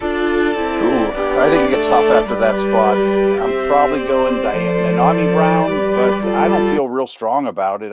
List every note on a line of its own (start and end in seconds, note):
0.00 0.55 D4
0.00 0.56 F4
0.00 1.10 A4
0.00 3.39 D5
0.55 1.12 C4
0.55 1.12 E4
1.12 1.69 B3
1.12 2.27 D4
1.12 1.71 G4
1.71 2.24 A3
1.71 2.25 A4
2.24 3.37 G3
2.24 4.52 G4
2.24 3.39 B4
3.38 4.51 C4
3.38 3.96 E5
3.44 5.68 C5
3.97 6.79 D5
4.52 5.67 F3
4.52 5.64 A4
5.64 6.79 G3
5.64 6.21 G4
5.64 6.22 B4
6.22 6.79 F4
6.22 6.79 A4